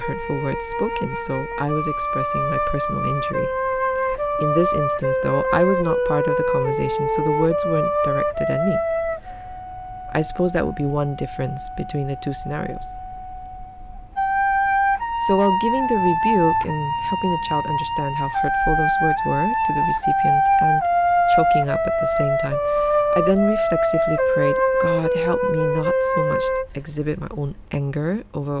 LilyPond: \new Staff \with { instrumentName = "flute" } { \time 4/4 \tempo 4 = 72 ais'2 d''2 | c''4 d''4 c''4 b'4 | a'4 d''4 e''4 fis''4~ | fis''1~ |
fis''4 g''4 ais''4 a''4 | ais''2 g''4 a''4 | g''4 f''4 e''4 d''4 | e''4 c''4 b'4 c''4 | }